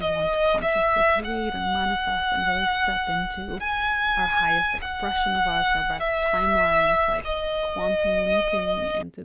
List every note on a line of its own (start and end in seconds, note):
0.00 0.60 D#5
0.62 1.22 E5
1.24 3.59 F#5
3.59 4.79 G#5
4.82 5.99 F#5
5.99 7.19 E5
7.24 9.03 D#5